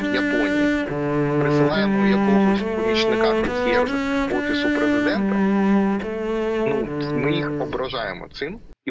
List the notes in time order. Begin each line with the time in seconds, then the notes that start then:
0.00 D4
0.89 D3
1.73 G3
2.59 A3
3.47 B3
3.87 C#4
4.31 D4
5.14 G3
6.02 A3
6.85 D3